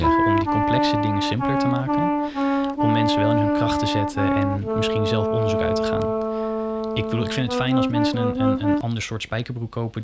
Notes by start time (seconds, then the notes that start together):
0.01 E4
0.43 D4
1.37 C#4
1.84 D4
2.31 C#4
2.75 D4
4.12 C#4
4.58 A3
7.45 B3
7.67 C4
7.90 D4
8.13 B3
8.35 C4
8.59 D4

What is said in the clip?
leggen. Om die complexe dingen simpeler te maken. Om mensen wel in hun kracht te zetten en misschien zelf onderzoek uit te gaan. Ik, bedoel, ik vind het fijn als mensen een, een, een ander soort spijkerbroek kopen